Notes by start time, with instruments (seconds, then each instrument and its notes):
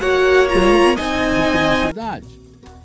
0.00 cello A#3, viola F#4, violin C#5 F#5
0.48 viola F4, violin A#5
0.95 cello C4, viola D#4, violin D#5 G#5